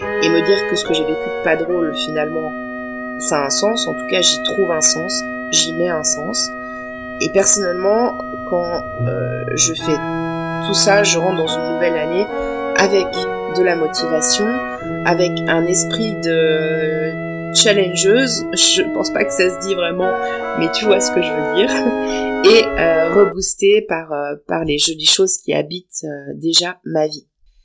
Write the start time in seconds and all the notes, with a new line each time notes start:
0.00 G#3 G#4 B4 D#5
0.81 A#3 F#4 C#5 F#5
1.67 B3 D#5
2.06 B4
8.98 B2
9.78 E3 E4 G#5
11.45 B3 D#4 F#5
12.27 A#3 C#4 C#5
13.13 F#3 F#4 A#4
13.94 B3 B4 D#5
14.77 E3 G#4 E5
18.34 E4
18.75 D#4
19.14 C#4 C#5
19.99 A#3 F#4 F#5
20.41 E4
20.83 B3 D#4 B4
21.26 A4
21.64 C4 G#4 G#5
22.08 F#5
22.49 C#4 E5
22.92 A#4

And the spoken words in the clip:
et me dire que ce que j'ai vécu de pas drôle finalement, ça a un sens. En tout cas, j'y trouve un sens, j'y mets un sens. Et personnellement, quand euh, je fais tout ça, je rentre dans une nouvelle année avec de la motivation, avec un esprit de challengeuse, je pense pas que ça se dit vraiment, mais tu vois ce que je veux dire, et euh, reboosté par euh, par les jolies choses qui habitent euh, déjà ma vie.